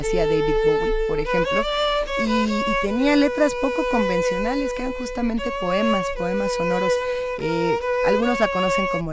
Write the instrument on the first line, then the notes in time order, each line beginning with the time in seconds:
violin
0.01 A4
1.24 B4
1.44 C#5
1.62 D5
2.06 C#5
2.26 B4
2.48 C#5
2.87 B4
5.37 C#5
6.15 B4
7.40 A#4
7.81 B4
8.22 C#5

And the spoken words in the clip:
hacía David Bowie, por ejemplo, y, tenía letras poco convencionales, que eran justamente poemas, poemas sonoros. Eh, algunos la conocen como